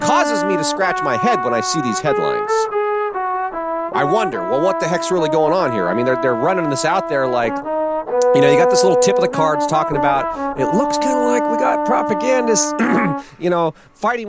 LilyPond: \new Staff \with { instrumentName = "trombone" } { \time 4/4 \tempo 4 = 145 d'2 fis'2~ | fis'4 gis'4 a'8 gis'4 fis'8~ | fis'8 e'4 fis'4 e'4.~ | e'8 dis'4 e'2~ e'8~ |
e'2 cis'8 dis'4 b8~ | b2~ b8 cis'8 d'8 e'8 | d'8 e'8 cis'8 d'2~ d'8~ | d'2. cis'4 | }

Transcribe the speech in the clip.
causes me to scratch my head when I see these headlines. I wonder, well, what the heck's really going on here? I mean, they're, they're running this out there like you know, you got this little tip of the cards talking about it looks kind of like we got propagandists, you know, fighting